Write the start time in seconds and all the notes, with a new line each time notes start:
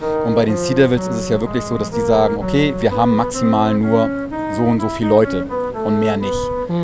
0.00 D#3
0.46 F3
0.94 F#3
1.44 G#3
1.91 A#3
2.40 F#3
2.88 B3
3.32 C4
3.80 C#4
4.30 D#4
4.77 E4
5.01 D#4
5.21 C#4
5.48 B3
5.73 A3
6.19 B3